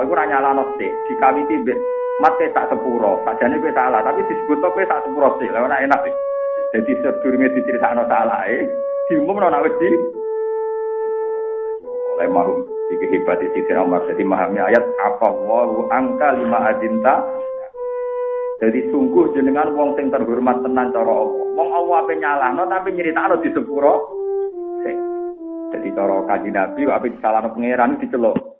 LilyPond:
\new Staff \with { instrumentName = "horn" } { \time 4/4 \tempo 4 = 71 gis'4 a'4 b'4 a'4~ | a'2. cis''4 | d''2 cis''4 b'4 | a'2 b'4 a'4~ |
a'4 b'4 c''2~ | c''4 b'4 a'2 | g'2~ g'8 f'8 e'4 | a'8 g'8 f'4 e'4. d'8 | }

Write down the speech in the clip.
iku ora nyalahno sik, dikawiti mbek mate tak sepuro. Sajane kowe salah, tapi disebut kowe tak sepuro sik. Lah enak sih. Jadi sedurunge diceritakno salahe, diumumno nek wis di sepuro. Iku oleh mahum iki hebat di sisi Umar. Jadi memahami ayat apa wa angka lima adinta. Jadi sungguh jenengan wong sing terhormat tenan cara Allah. Wong Allah ape nyalahno tapi nyeritakno di sepuro. Jadi cara kaji Nabi ape disalahno pangeran diceluk.